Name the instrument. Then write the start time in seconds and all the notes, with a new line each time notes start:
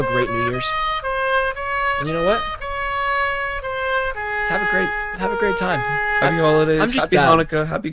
oboe
0.00 C5
0.25 C#5
0.52 D#5
1.02 C5
1.55 C#5
2.05 D#5
2.60 C#5
3.62 C5
4.14 G#4
5.20 A#4
5.69 G#4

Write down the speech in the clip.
a great New Year's. And you know what? Have a great have a great time. Happy holidays. Happy sad. Hanukkah. Happy